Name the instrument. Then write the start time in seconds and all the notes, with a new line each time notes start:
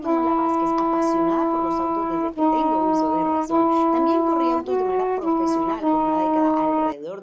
saxophone
0.00 E4
2.33 D#4
3.46 E4
4.63 F#4
5.19 E4
5.78 D#4